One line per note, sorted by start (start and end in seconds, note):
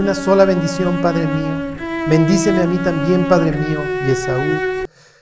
0.00 1.76 C#4
1.78 2.64 E4
2.64 3.52 C#4
3.53 4.85 F#4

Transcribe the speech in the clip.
una sola bendición, padre mío. Bendíceme a mí también, padre mío. Y Esaú